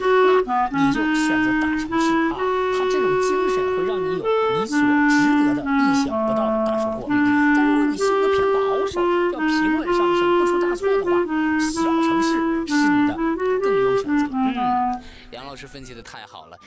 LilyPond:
\new Staff \with { instrumentName = "clarinet" } { \time 4/4 \tempo 4 = 128 fis'4 b8 cis'8 dis'2 | e'4 fis'2.~ | fis'4 a'4 d'2 | cis'4 a2 d'4~ |
d'4 g'2 f'4 | dis'4 f'2 g'8 f'8 | dis'4 e'2 d'4 | e'8 fis'8 g'4 d'8 c'8 b4 | }